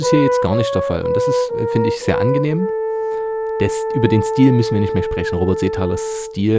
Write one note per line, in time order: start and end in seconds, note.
0.01 0.47 B4
0.47 0.97 C#5
1.00 1.49 B4
1.49 1.99 A#4
2.00 2.48 B4
2.48 6.47 A4